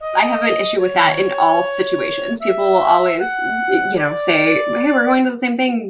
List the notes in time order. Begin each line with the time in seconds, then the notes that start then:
0.00 D#5
0.77 C#5
2.40 E5
3.19 F#5
3.96 D5